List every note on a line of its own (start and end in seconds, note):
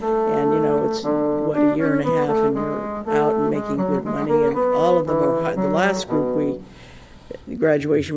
0.00 1.01 A3
1.02 1.52 D3
1.52 1.77 D4
1.77 2.03 C#4
2.03 2.26 B3
2.26 2.51 A3
2.54 3.04 G#3
3.04 3.52 A3
3.52 3.76 G#3
3.76 4.02 F#3
4.05 4.27 G#3
4.27 4.53 A#3
4.53 5.03 B3
5.06 5.55 E3
5.55 6.05 F#3
6.07 6.57 B2